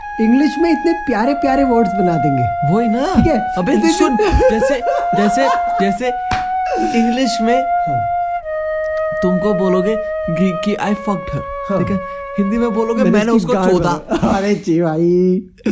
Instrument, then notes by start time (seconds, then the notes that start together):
flute
0.00 G#5
1.21 F5
3.00 F#5
3.58 G#5
4.79 F5
5.99 F#5
7.21 F5
8.41 D#5
10.80 C#5